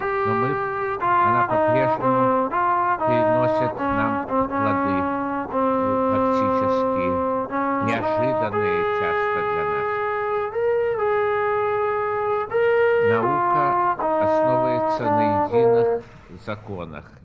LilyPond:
\new Staff \with { instrumentName = "trombone" } { \time 4/4 \tempo 4 = 120 g'2 f'4 dis'4 | c'4 f'4 dis'4. cis'8~ | cis'8 c'8 cis'2 c'4~ | c'2. cis'4 |
dis'4 gis'2.~ | gis'4 ais'4 gis'2~ | gis'4 ais'4. f'4. | dis'2 d'4 ais4 | }